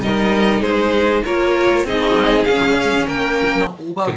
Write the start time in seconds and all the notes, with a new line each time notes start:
0.00 G3 D#4 A#4 D#5
0.60 G#3 G#4 C5
1.25 A#3 F4 A#4 C#5
1.84 C4 D#4 G#4 D#5
2.44 C#4 F5
3.07 A#3 A#4 G5